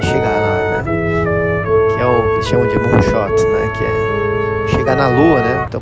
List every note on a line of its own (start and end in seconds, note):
0.00 0.82 F#3
0.00 0.84 D#4
0.00 0.83 A4
0.00 0.81 F#5
0.84 1.65 E3
0.84 4.86 E4
0.84 1.63 G#4
0.84 1.25 E5
1.25 1.64 D5
1.63 2.46 A3
1.63 2.44 A4
1.63 2.45 C#5
2.44 3.27 G#3
2.44 3.25 B4
2.44 3.26 B4
3.25 4.08 A3
3.25 5.68 A4
3.25 4.85 C#5
4.08 4.87 G#3
4.85 5.68 F#3
4.85 5.67 F#4
4.85 5.66 D#5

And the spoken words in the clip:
chegar lá, né? Que é o que eles chamam de moonshot, né? Que é chegar na lua, né? Então